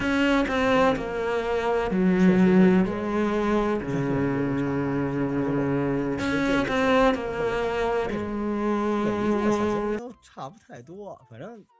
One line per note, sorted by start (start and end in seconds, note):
0.00 0.45 C#4
0.48 0.95 C4
0.96 1.90 A#3
1.90 2.85 F#3
2.85 3.80 G#3
3.81 6.18 C#3
6.18 6.66 C#4
6.68 7.14 C4
7.14 8.09 A#3
8.10 9.99 G#3